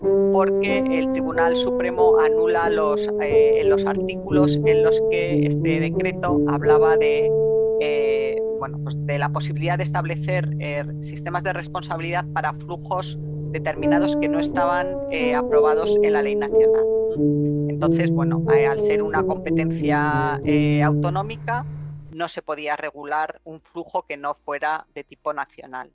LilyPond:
\new Staff \with { instrumentName = "tuba" } { \time 4/4 \tempo 4 = 91 g4 c'4 b4 a4 | gis4 a8 g8 fis8 d8 a4 | d8 e8 fis8 d8 a2~ | a4 d2.~ |
d1~ | d4 d'4 cis'4 b8 a8 | gis4 a4 d4 e4 | a8 gis8 fis8 e8 d8 cis8 d4 | }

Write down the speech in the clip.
porque el Tribunal Supremo anula los, eh, en los artículos en los que este decreto hablaba de, eh, bueno, pues de la posibilidad de establecer eh, sistemas de responsabilidad para flujos determinados que no estaban aprobados en la ley nacional. Entonces, bueno, al ser una competencia autonómica, no se podía regular un flujo que no fuera de tipo nacional.